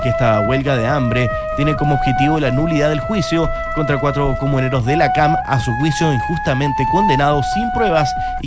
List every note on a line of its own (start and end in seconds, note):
0.00 0.60 E5
0.63 1.77 D#5
1.77 2.37 F#5
2.41 4.81 E5
4.83 5.41 F#5
5.41 6.61 G#5
6.61 7.19 A5
7.19 8.39 F#5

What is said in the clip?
que esta huelga de hambre tiene como objetivo la nulidad del juicio contra cuatro comuneros de la CAM a su juicio injustamente condenados sin pruebas y